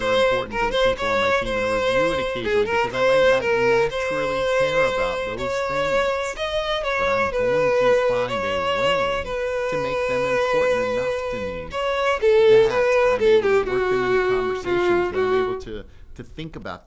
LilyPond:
\new Staff \with { instrumentName = "violin" } { \time 4/4 \tempo 4 = 123 c''4 ais'8 c''8 cis''4 c''4~ | c''4 gis'8 ais'8 c''4 ais'4 | c''2. cis''4~ | cis''4 dis''4 cis''4 b'4~ |
b'4 cis''2 b'4~ | b'1 | cis''4 a'4 b'4 a'8 g'8 | fis'2 f'4 fis'4 | }